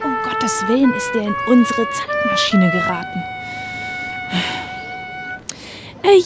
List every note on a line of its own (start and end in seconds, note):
0.00 0.80 A4
0.82 1.24 B4
1.26 2.07 C#5
2.07 2.49 D5
2.50 2.92 E5
2.92 5.42 F#5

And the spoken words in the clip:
um Gottes Willen ist der in unsere Zeitmaschine geraten? Äh,